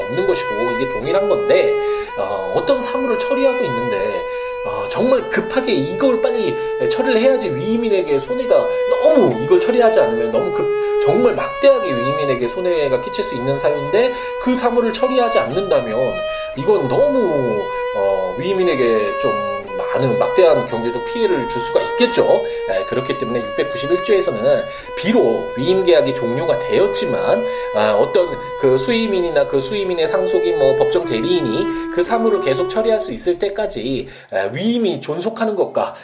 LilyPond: \new Staff \with { instrumentName = "violin" } { \time 4/4 \tempo 4 = 58 b'4 gis'4 b'2~ | b'4 a'2. | b'4 a'4 gis'4 cis''4 | b'2~ b'8 cis''8 dis''4 |
b'2 cis''4 b'4 | ais'2 cis''2 | b'1~ | b'4 a'4 e'4 fis'4 | }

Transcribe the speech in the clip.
없는 것이고 이게 동일한 건데 어, 어떤 사무를 처리하고 있는데 어, 정말 급하게 이걸 빨리 처리를 해야지 위임인에게 손해가 너무 이걸 처리하지 않으면 너무 급 정말 막대하게 위임인에게 손해가 끼칠 수 있는 사유인데 그 사무를 처리하지 않는다면 이건 너무 어, 위임인에게 좀 많은 막대한 경제적 피해를 줄 수가 있겠죠. 에, 그렇기 때문에 691조에서는 비록 위임 계약이 종료가 되었지만 아, 어떤 그 수임인이나 그 수임인의 상속인 뭐 법정 대리인이 그 사무를 계속 처리할 수 있을 때까지 에, 위임이 존속하는 것과